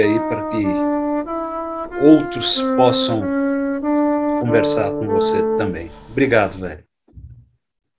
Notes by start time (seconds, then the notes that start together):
0.00 D#4
0.61 D4
1.25 E4
1.90 F4
2.54 C4
3.18 C#4
3.81 D4
4.44 D3
5.06 A3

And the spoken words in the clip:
aí para que outros possam conversar com você também. Obrigado, velho.